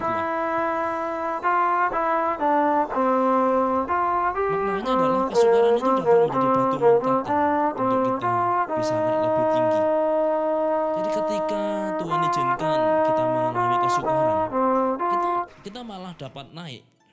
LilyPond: \new Staff \with { instrumentName = "trombone" } { \time 4/4 \tempo 4 = 124 e'2. f'4 | e'4 d'4 c'2 | f'4 g'4 c'4 ais4 | c'8 ais8 c'4 ais8 c'8 d'4 |
c'4 f'4 dis'2~ | dis'1~ | dis'4 f'4 dis'2 | f'4 dis'4 c'4 f'4 | }